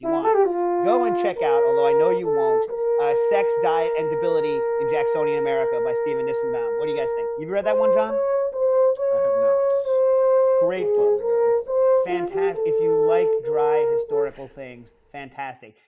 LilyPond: \new Staff \with { instrumentName = "horn" } { \time 4/4 \tempo 4 = 134 e'8 a'16 g'16 f'2 ais'4~ | ais'4 a'4 ais'2~ | ais'1~ | ais'1~ |
ais'4 c''4 cis''4 c''4 | cis''2 c''2 | gis'4 ais'4 c''4 f'8 g'8 | a'2 ais'4. a'8 | }